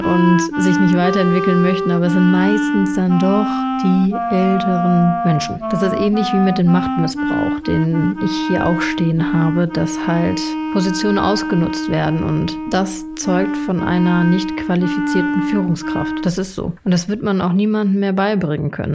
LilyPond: \new Staff \with { instrumentName = "clarinet" } { \time 4/4 \tempo 4 = 118 e'4 d'4 g'2 | d'2 c'2 | ais2. a4 | b4 c'4 d'4 dis'8 d'8 |
dis'2 d'4 dis'4~ | dis'1~ | dis'2 d'4 dis'4~ | dis'4 d'2 dis'4 | }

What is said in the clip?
und sich nicht weiterentwickeln möchten, aber es sind meistens dann doch die älteren Menschen. Das ist ähnlich wie mit dem Machtmissbrauch, den ich hier auch stehen habe, dass halt Positionen ausgenutzt werden und das zeugt von einer nicht qualifizierten Führungskraft. Das ist so. Und das wird man auch niemandem mehr beibringen können.